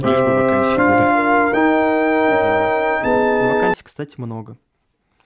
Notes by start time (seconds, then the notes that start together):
0.00 C4 G4 C5 E5
0.75 D4 F4 F5
1.15 A#4
1.53 D#4 G5
2.27 C#4
3.01 B3 G#4 A5